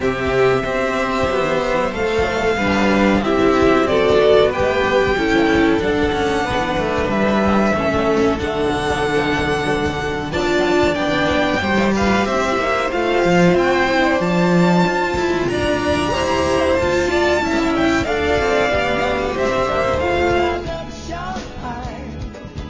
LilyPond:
<<
  \new Staff \with { instrumentName = "violin" } { \time 4/4 \tempo 4 = 93 e''2. f''4~ | f''4 e''4 d''4 g''4~ | g''4 fis''2 e''4~ | e''4 fis''2. |
a''4 g''4. f''8 e''4 | f''4 g''4 a''2 | ais''2 a''4. g''8 | f''2 e''4 f''4 | }
  \new Staff \with { instrumentName = "violin" } { \time 4/4 g'4 c''2. | b'4 g'4 a'4 b'4 | a'2 b'2 | a'1 |
d''2 c''8 b'8 c''4~ | c''1 | d''4 c''4. d''8 e''4 | d''2 c''2 | }
  \new Staff \with { instrumentName = "viola" } { \time 4/4 c'4 g'2 a'4 | d'4 e'4 fis'4 g'4 | e'4 d'2. | cis'4 d'2. |
f'4 d'4 g'2 | f'4. e'8 f'2~ | f'4 g'4 f'4 e'4 | a'4 g'2 f'4 | }
  \new Staff \with { instrumentName = "cello" } { \time 4/4 c4 c'4 b4 a4 | g4 c'4. b4. | cis'4 d'8 cis'8 b8 a8 g4 | a4 d2. |
d'4 b4 g4 c'8 ais8 | a8 f8 c'4 f4 f'8 e'8 | d'4 e'4 f'4 cis'4 | d'8 c'8 b4 c'8 ais8 a4 | }
>>